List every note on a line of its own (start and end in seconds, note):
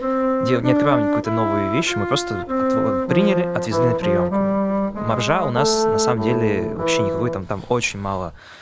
0.00 0.61 C4
0.62 1.23 D4
1.23 1.85 E4
1.85 2.46 F4
2.47 3.07 C4
3.07 3.68 F3
3.69 4.00 E3
4.00 4.29 F3
4.29 4.91 G3
4.94 5.53 G#3
5.53 6.14 A3
6.14 6.76 A2
6.77 7.38 E3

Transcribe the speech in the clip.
не открываем какую-то новую вещь, мы просто отв- приняли, отвезли на приемку. Маржа у нас на самом деле вообще никакой, там, там очень мало.